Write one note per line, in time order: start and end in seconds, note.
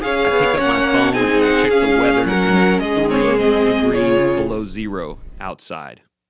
0.00 0.29 C#4
0.00 0.56 G#4
0.00 1.13 C#5
0.00 0.58 F5
0.29 0.57 B3
0.57 1.13 A#3
0.57 1.12 C#4
0.57 1.13 F#5
1.12 1.68 C4
1.12 1.69 D#4
1.12 2.25 G#4
1.12 1.40 G#5
1.40 1.68 F#5
1.68 2.24 C#4
1.68 3.09 C#4
1.68 2.26 F5
2.25 2.79 F#3
2.25 2.82 A#4
2.25 2.79 F#5
2.79 3.91 G#3
2.79 4.51 G#4
2.79 3.07 D#5
3.09 3.22 C4
3.09 3.38 C#5
3.22 3.36 A#3
3.36 3.92 C4
3.36 3.93 D#5
3.93 4.51 C#3
3.93 4.51 F4
3.93 4.49 C#5